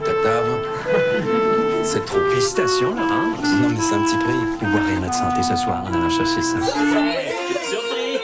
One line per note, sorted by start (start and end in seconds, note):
0.00 0.84 A4
0.85 1.23 B4
1.23 2.07 A4
2.11 2.51 G4
2.51 2.93 F#4
2.94 3.36 E4
3.39 3.75 D4
3.75 4.59 E4
4.60 5.02 D#4
5.04 5.88 B3
5.88 6.72 E4
6.72 7.14 D4